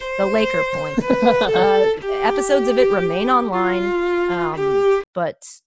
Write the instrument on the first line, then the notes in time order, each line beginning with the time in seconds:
violin
0.00 C5
1.01 B4
1.46 A4
2.01 G4
3.52 F4
4.56 G4